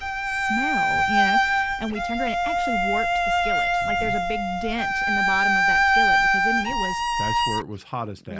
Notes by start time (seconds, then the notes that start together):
0.00 G5
1.94 F5
4.77 G5
6.65 A#5